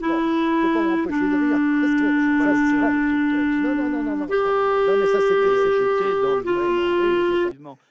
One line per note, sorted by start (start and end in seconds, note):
0.00 1.07 E4
1.08 4.28 D4
4.28 6.42 G4
6.44 7.51 F4